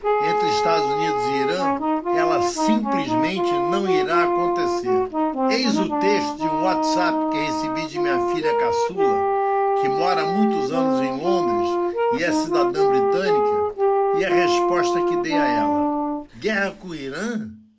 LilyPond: \new Staff \with { instrumentName = "saxophone" } { \time 4/4 \tempo 4 = 118 gis'2. cis'8 dis'8 | f'4 dis'8 cis'8 dis'8 f'4 fis'8 | f'4. fis'8 dis'8 c'8 cis'16 dis'16 d'8~ | d'8 dis'2. f'8~ |
f'8 ais'4 g'2~ g'8~ | g'4 c'4 f'4. ais'8 | dis'8 f'8 g'4 gis'4 g'4 | f'2 d'2 | }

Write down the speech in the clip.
entre Estados Unidos e Irã ela simplesmente não irá acontecer. Eis o texto de um WhatsApp que recebi de minha filha caçula, que mora há muitos anos em Londres e é cidadã britânica, e a resposta que dei a ela. Guerra com o Irã?